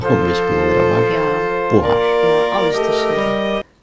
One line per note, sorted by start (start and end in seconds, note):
0.00 1.80 F3
0.00 2.72 F4
0.00 1.81 A4
0.00 1.82 C5
1.81 2.74 A#3
1.81 3.62 A#4
1.81 2.73 D5
2.72 3.15 A3
2.72 3.62 G4
2.72 3.62 D#5
3.15 3.60 G3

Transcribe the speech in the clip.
15 bin lira var. Ya. Buhar. Ya al işte şimdi.